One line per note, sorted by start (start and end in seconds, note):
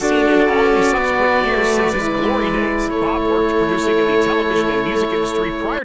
0.00 0.49 D4
0.00 1.93 F#4
0.00 0.95 A4
0.00 2.90 D5
0.49 0.96 C#4
0.96 1.44 B3
0.96 2.90 B4
1.44 1.92 A3
1.96 2.89 G#3
1.96 5.79 E4
2.89 5.79 A3
2.89 5.79 A4
2.89 5.79 C#5